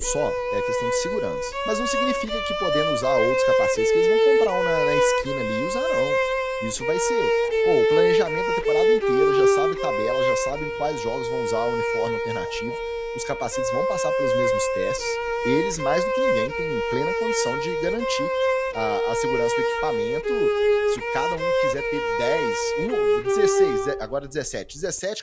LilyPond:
\new Staff \with { instrumentName = "violin" } { \time 4/4 \tempo 4 = 80 b'2 cis''4 d''4 | c''4 a'4 b'4 c''4~ | c''4 ais'4 a'4 ais'8 a'8 | g'4 c''4 ais'2~ |
ais'2 c''2 | ais'4 c''4 ais'2 | c''4 ais'2 gis'4 | ais'8 c''8 ais'4. gis'8 g'4 | }